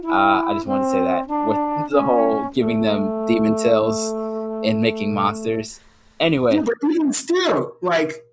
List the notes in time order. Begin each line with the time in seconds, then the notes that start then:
0.00 E4
0.63 C4
1.25 D4
1.88 C#4
2.51 A3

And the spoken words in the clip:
Uh, I just wanted to say that with the whole giving them demon tails and making monsters. Anyway, yeah, but even still, like